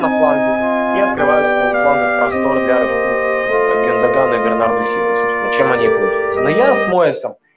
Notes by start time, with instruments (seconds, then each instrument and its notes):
0.00 tuba C4, trombone D#4, horn D#5, trumpet G#5
0.59 trombone F4
1.16 tuba B3, trombone G4, horn D5, trumpet G5
1.73 trumpet F5
2.31 tuba C4, horn C5, trumpet D#5
2.87 tuba A#3
3.47 tuba A3, trombone F4
4.62 tuba A#3, horn A#4, trumpet D5
5.76 tuba A3, trombone G4
6.34 tuba G3, trumpet D#5